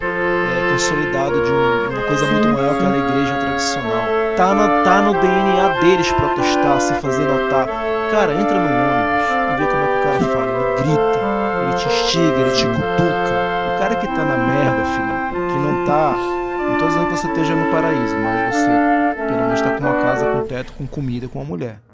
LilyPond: <<
  \new Staff \with { instrumentName = "flute" } { \time 4/4 \tempo 4 = 94 c''2 cis''4 dis''4 | f''2 e''4 f''4 | g''4 a''4 g''8 f''8 e''4~ | e''4 f''2 g''4 |
e''4 f''2 e''4 | f''2 g''2 | a''1~ | a''8 g''8 f''4 e''4 d''4 | }
  \new Staff \with { instrumentName = "oboe" } { \time 4/4 a'2 ais'4 c''4 | cis''2. d''4 | c''2 b'4 c''4 | cis''4 d''2. |
c''1~ | c''1~ | c''2 d''4 a'4~ | a'2~ a'8 g'8 fis'4 | }
  \new Staff \with { instrumentName = "clarinet" } { \time 4/4 f'2. gis'4~ | gis'2 a'2 | g'4 f'2 g'4 | a'2. g'4~ |
g'4 a'2 g'4 | a'2 e'2 | f'2. e'4~ | e'4 d'4 cis'4 d'8 fis'8 | }
  \new Staff \with { instrumentName = "bassoon" } { \time 4/4 f2 ais4 gis4 | cis'2 a4 d'4 | e'4 f'8 e'8 d'4 c'4 | a4 d'4. c'8 b4 |
c'8 b8 a8 g8 f8 ais8 c'4 | f2 c'2 | f4 f'4 d'4 cis'4~ | cis'4 d'4 a4 b8 a8 | }
>>